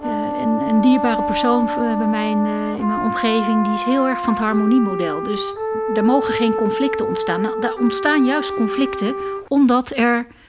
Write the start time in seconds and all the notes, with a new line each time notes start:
0.00 D4
2.79 F4
4.46 G4
5.56 A4
7.76 G4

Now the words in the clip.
een, een dierbare persoon bij mij in, in mijn omgeving, die is heel erg van het harmoniemodel. Dus daar mogen geen conflicten ontstaan. Nou, daar ontstaan juist conflicten omdat er